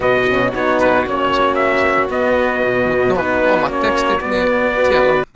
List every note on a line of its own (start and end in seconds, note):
0.00 0.53 B2
0.00 0.26 B3
0.00 4.71 F#4
0.00 0.53 D#5
0.29 0.53 C#4
0.53 1.06 B3
0.53 1.05 D#4
0.53 0.80 C#5
0.80 1.06 B4
1.05 2.09 A#3
1.05 2.10 C#4
1.05 1.54 C#5
1.54 2.07 E5
2.09 2.62 B3
2.09 3.15 B3
2.09 3.16 D#5
2.63 3.14 B2
3.14 3.67 B3
3.14 3.66 D#4
3.14 3.68 B4
3.66 4.20 A#3
3.66 4.19 C#4
3.66 4.21 C#5
4.20 5.24 B3
4.20 4.73 B3
4.20 5.24 D5
4.74 5.24 F#4
4.74 5.24 B4